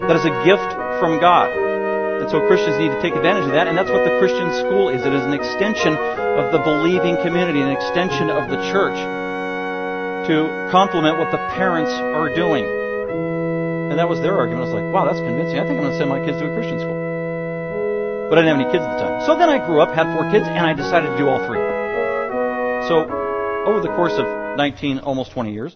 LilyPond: <<
  \new Staff \with { instrumentName = "trumpet" } { \time 4/4 \tempo 4 = 78 cis''4 dis''2 b'4 | cis''8 dis''16 e''16 dis''8 b'8 fis''4 dis''4 | f''4 fis''4 gis''4 fis''4~ | fis''2 cis''4 dis''4~ |
dis''4 e''2.~ | e''1 | fis''2 gis''4 fis''4 | e''4 dis''4 cis''4 b'4 | }
  \new Staff \with { instrumentName = "horn" } { \time 4/4 ais'4 b'4 ais'4 gis'4 | fis'2.~ fis'8 gis'16 ais'16 | b'8 ais'16 gis'16 cis''8 b'16 ais'16 b'8 gis'8 ais'4~ | ais'2. b'4~ |
b'1~ | b'1~ | b'2. ais'4 | b'8 cis''8 b'4 gis'2 | }
  \new Staff \with { instrumentName = "trombone" } { \time 4/4 fis'2 dis'2 | cis'4 b4. cis'8 dis'8 f'16 fis'16 | gis'8 f'8 cis'8 fis'4 f'8 cis'4~ | cis'2 fis'2 |
gis'1~ | gis'1 | dis'2 e'8 dis'8 cis'4 | gis'4 fis'4 e'4 dis'4 | }
  \new Staff \with { instrumentName = "tuba" } { \time 4/4 fis4 b4 g4 gis4 | ais4 b4. ais8 b8 ais8 | gis8 cis'8 ais8 fis8 cis'8 cis8 fis4~ | fis2. b4 |
gis4 e2.~ | e2. gis4 | b2 e4 fis4 | gis8 ais8 b4 cis'4 gis4 | }
>>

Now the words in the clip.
That is a gift from God. And so Christians need to take advantage of that, and that's what the Christian school is. It is an extension of the believing community, an extension of the church to complement what the parents are doing. And that was their argument. I was like, wow, that's convincing. I think I'm going to send my kids to a Christian school. But I didn't have any kids at the time. So then I grew up, had four kids, and I decided to do all three. So over the course of 19, almost 20 years,